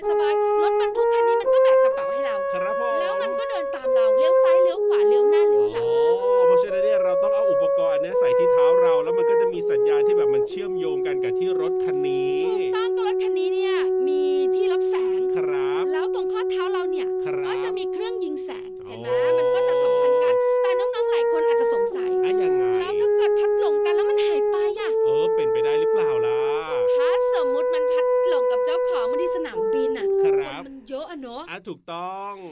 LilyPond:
\new Staff \with { instrumentName = "horn" } { \time 4/4 \tempo 4 = 63 gis'4 ais'8 c''8 cis''2 | c''4 gis'4 ais'8 b'8 cis''4~ | cis''8 b'4 ais'8 gis'4 fis'4~ | fis'1~ |
fis'1 | b'2 ais'4 fis'4 | gis'2 a'2 | b'2. a'8 g'8 | }